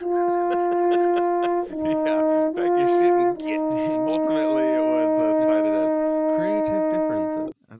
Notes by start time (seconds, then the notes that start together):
0.00 F4
1.70 D#4
2.53 F4
3.34 D#4